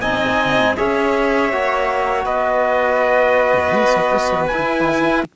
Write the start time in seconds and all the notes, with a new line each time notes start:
0.00 C4 D#4 D#5 G#5
0.76 C#4 G#4 C#5 E5
1.51 A#3 F#4
2.25 B3 B4 D#5
4.47 E4 G#5